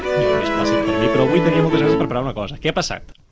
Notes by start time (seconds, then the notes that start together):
0.00 B3 F#4 B4 D5
0.23 A3
0.41 G#3 E4 E5
0.63 D5
0.82 A3 A4 C#5
1.24 E3 D4 B4
1.51 G#4
1.68 A2 C#4 E4 A4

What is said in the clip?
i el més plàcid per mi. Però avui tenia moltes ganes de preparar una cosa. Què ha passat?